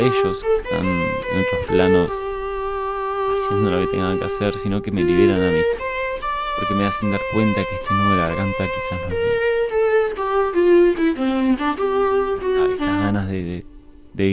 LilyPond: \new Staff \with { instrumentName = "viola" } { \time 4/4 \tempo 4 = 145 g'4 a'8 b'8 c''4 b'4 | a'4 g'2.~ | g'1 | f'4 ais'4 c''4 d''4~ |
d''4 c''2 d''4 | c''2 ais'4. a'8~ | a'8 g'4 f'4 e'8 c'4 | d'8 g'4. fis'4 d'4 | }